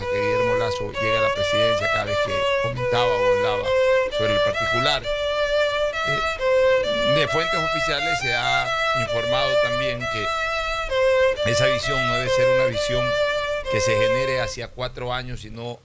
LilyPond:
\new Staff \with { instrumentName = "violin" } { \time 4/4 \tempo 4 = 132 b'2 cis''4 d''4 | e''8 d''8 cis''4 b'2 | c''4 d''4 e''4 d''4~ | d''4 e''4 c''4 d''4 |
e''4. f''8 g''8 f''8 e''4 | d''2 e''2 | c''4 d''4 e''4 c''4 | d''2 c''2 | }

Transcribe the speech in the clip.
a que Guillermo Lazo llegue a la presidencia cada vez que comentaba o hablaba sobre el particular. Eh, de fuentes oficiales se ha informado también que esa visión no debe ser una visión que se genere hacia cuatro años, sino